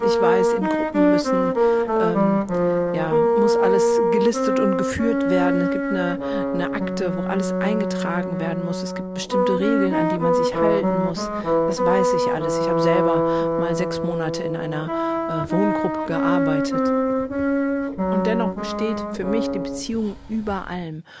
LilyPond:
\new Staff \with { instrumentName = "bassoon" } { \time 4/4 \tempo 4 = 97 ais4 dis'8 d'8 c'8 ais8 a8 g8 | f4 ais2 c'4 | cis'2 cis4 fis4~ | fis2. b8 cis'8 |
dis'8 b8 e8 fis8 gis8 e8 b4 | e1 | e'4 dis'4 cis'4 c'4 | cis'4 fis4 gis4 cis4 | }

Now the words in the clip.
Ich weiß, in Gruppen müssen ähm, ja, muss alles gelistet und geführt werden. Es gibt eine, eine Akte, wo alles eingetragen werden muss. Es gibt bestimmte Regeln, an die man sich halten muss. Das weiß ich alles. Ich habe selber mal sechs Monate in einer äh, Wohngruppe gearbeitet. Und dennoch besteht für mich die Beziehung über allem.